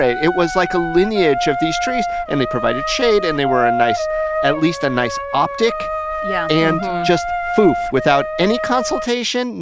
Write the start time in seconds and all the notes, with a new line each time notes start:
0.00 F#5
1.14 F5
2.25 D#5
3.41 F5
3.97 D#5
4.53 C#5
5.66 D#5
6.78 F5
7.93 D#5